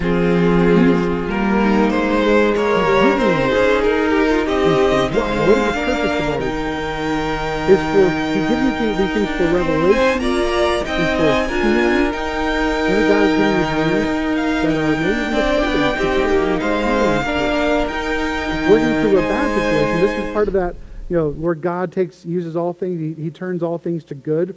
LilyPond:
<<
  \new Staff \with { instrumentName = "violin" } { \time 4/4 \tempo 4 = 94 gis'2 ais'4 c''4 | cis''4 c''4 ais'4 dis''4 | f''2 g''2~ | g''2.~ g''8 gis''8 |
ais''4 g''8 gis''4. g''4~ | g''2~ g''8 f''8 g''4~ | g''2 f''2 | g''2 gis''2 | }
  \new Staff \with { instrumentName = "violin" } { \time 4/4 f'2~ f'8 dis'4. | ais'4. gis'4 g'16 f'16 g'4 | c''4 ais'2.~ | ais'2. c''4 |
d''4 dis''4 ais'2~ | ais'1 | d''4 g'4 c''4 ais'4~ | ais'2 c''2 | }
  \new Staff \with { instrumentName = "viola" } { \time 4/4 c'2 ais4. gis8~ | gis8 g8 dis'2.~ | dis'4 d'4 dis'2~ | dis'1 |
f'4 dis'4 f'4 dis'4~ | dis'1 | d'4 dis'2 d'4 | dis'1 | }
  \new Staff \with { instrumentName = "cello" } { \time 4/4 f2 g4 gis4 | ais4 c'8 cis'8 dis'4 c'4 | gis4 ais4 dis2~ | dis2 dis'8 d'8 c'4 |
ais4 c'4 d'4 dis'4~ | dis'4 dis4 dis'4. d'8 | c'8 b8 c'8 ais8 gis4 ais4 | dis'4 dis4 gis2 | }
>>